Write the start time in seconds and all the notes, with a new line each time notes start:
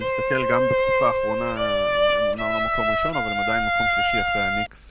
0.00 C5
1.56 D5
2.38 E5
3.12 F5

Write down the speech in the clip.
מסתכל גם בתקופה האחרונה, הם אמנם לא מקום ראשון, אבל הם עדיין מקום שלישי אחרי הניקס,